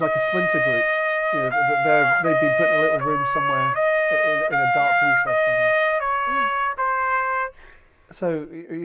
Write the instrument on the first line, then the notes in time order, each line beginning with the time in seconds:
trumpet
0.00 D#5
1.50 F5
2.24 D#5
3.00 C#5
3.75 D#5
4.51 F5
5.26 D#5
6.00 C#5
6.77 C5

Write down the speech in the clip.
like a splinter group. You know, that they're Yeah. they've been put in a little room somewhere in, in a dark Yeah. recess somewhere. Mm. So you